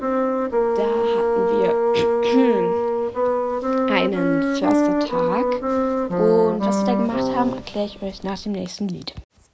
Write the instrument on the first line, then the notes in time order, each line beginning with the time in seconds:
bassoon
0.00 C4
0.51 A#3
3.13 B3
3.61 C4
4.12 C#4
4.61 D4
5.08 B3
5.61 C4
6.09 F3
6.58 G3
7.10 C3